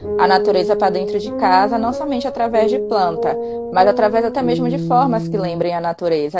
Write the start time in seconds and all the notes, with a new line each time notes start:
0.02 G#3
1.24 C4
1.89 C#4
2.51 G#3
3.14 A#3
3.76 B3
4.40 E3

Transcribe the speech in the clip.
a natureza para dentro de casa, não somente através de planta, mas através até mesmo de formas que lembrem a natureza.